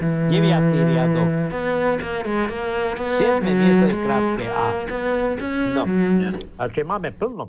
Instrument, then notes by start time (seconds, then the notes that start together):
cello
0.00 E3
1.51 B3
2.01 A#3
2.25 G#3
2.48 A#3
2.96 B3
3.41 F#3
3.91 G#3
4.39 A#3
4.89 B3
5.40 C#4
5.84 F#3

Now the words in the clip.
9. riadok. 7. miesto je krátke A. No. Ja. A čiže máme plno